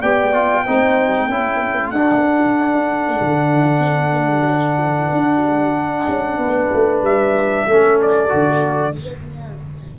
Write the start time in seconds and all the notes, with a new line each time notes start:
0.00 B3 G4 D5 G5
0.33 F4
0.65 C4 D#4 C5
1.28 C#4 E4 A4
1.89 D4 F#5
3.20 D3
5.11 D4
6.08 C#4
6.37 B3 B4
6.73 A3
7.02 G3 E5
7.66 A3 C#4 A4
8.01 D5
8.28 D3 F#4